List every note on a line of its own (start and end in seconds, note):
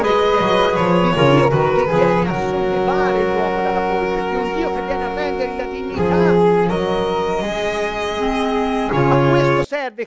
0.00 0.39 G#3
0.00 1.11 G#4
0.00 1.14 B4
0.00 0.75 D#5
0.40 0.77 F#3
0.75 1.14 F3
0.75 1.50 C#5
1.14 1.52 C#3
1.14 1.48 F4
1.14 1.86 A#4
1.48 1.90 D#3
1.48 1.85 F#4
1.48 2.25 B4
1.86 2.25 F3
1.86 2.23 G#4
1.86 2.26 G#4
2.25 5.95 F#3
2.25 8.18 C#4
2.25 5.95 F#4
2.25 5.96 A#4
5.95 6.69 F3
5.95 6.69 G#4
6.69 7.42 F#3
6.69 7.43 A#4
6.69 8.91 D#5
7.42 8.90 G#3
7.42 9.64 G#4
8.18 8.92 C4
8.92 9.64 C#3
8.92 9.64 F4
8.92 9.64 C#5